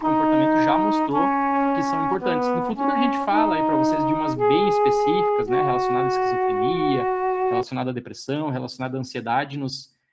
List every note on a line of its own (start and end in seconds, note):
0.01 1.09 D#4
1.09 2.18 C#4
2.18 2.73 B3
2.73 3.27 C#4
3.28 4.36 D#4
4.36 5.44 G#4
5.44 7.63 F#4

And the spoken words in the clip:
comportamento já mostrou que são importantes. No futuro a gente fala aí para vocês de umas bem específicas, né, relacionadas à esquizofrenia, relacionada à depressão, relacionada à ansiedade nos,